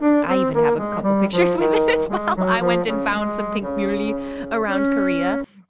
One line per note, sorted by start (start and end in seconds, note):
0.00 0.26 D4
0.27 0.52 C4
0.53 0.77 A#3
0.77 1.02 G#3
1.02 1.28 G3
1.32 1.58 F3
1.58 2.09 D#3
2.09 2.34 G#3
2.36 2.59 F#3
2.59 2.85 F3
2.86 3.10 C#3
3.10 3.61 G#3
3.61 4.64 C#3
4.67 5.44 C#4